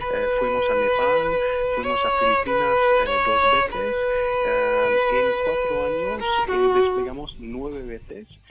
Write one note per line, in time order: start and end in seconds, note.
0.00 1.83 B4
1.83 2.45 C#5
2.46 3.06 B4
3.06 3.68 C#5
3.71 6.18 B4
6.19 6.47 A#4
6.47 7.09 F#4